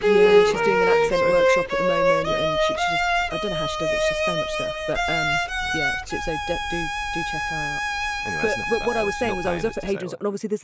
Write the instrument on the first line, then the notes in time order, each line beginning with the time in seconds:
violin
0.01 G#4
0.54 A#4
1.11 C5
1.69 C#5
2.24 D#5
2.77 F5
3.30 D#5
4.94 F5
5.48 F#5
6.09 G#5